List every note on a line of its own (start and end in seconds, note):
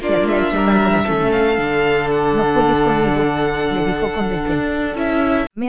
0.00 0.52 A#3
0.00 1.05 D4
0.00 0.53 F4
0.00 0.27 D5
0.27 1.31 E5
0.52 1.04 G3
0.52 1.04 A#4
1.04 1.58 A3
1.04 1.57 C#4
1.04 5.47 A4
1.31 2.10 F5
1.57 4.45 D3
1.57 4.95 D4
2.10 4.97 F#5
4.46 4.95 D4
4.95 5.47 C#4
4.95 5.47 E4
4.95 5.47 E5